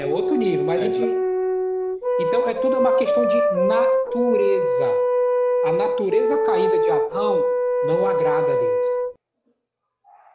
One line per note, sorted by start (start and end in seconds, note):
0.00 2.02 F#4
2.02 2.52 B4
2.55 3.05 C5
3.05 3.55 D5
3.55 4.05 C5
4.06 6.08 B4
6.08 7.10 A4
7.11 9.14 B4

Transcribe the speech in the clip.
é. outro nível. Mas é, a gente. Então é tudo uma questão de natureza. A natureza caída de Adão não agrada a Deus.